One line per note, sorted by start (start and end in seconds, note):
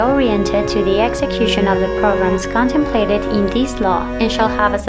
0.00 1.21 C#3
0.00 1.20 F4
0.00 1.21 G#4
0.00 3.60 C#5
1.20 1.80 F#3
1.20 2.40 F#4
1.20 2.41 A#4
1.82 2.40 G#3
2.40 3.60 A#3
2.40 3.61 C#4
2.40 4.80 F#4
3.60 4.80 B3
3.60 4.80 D#5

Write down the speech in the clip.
oriented to the execution of the programs contemplated in this law and shall have as